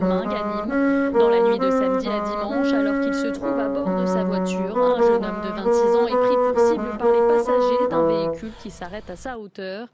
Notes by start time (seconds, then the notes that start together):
0.00 F#3
0.23 G#3
0.67 C#4
1.13 A#3
1.57 C4
2.04 G#3
2.48 C#4
3.40 C#3
3.84 F#3
4.72 B3
4.97 A#3
5.19 G#3
5.63 A#3
6.09 B3
6.54 A#3
6.75 G#3
7.00 A#3
7.44 B3
7.90 E3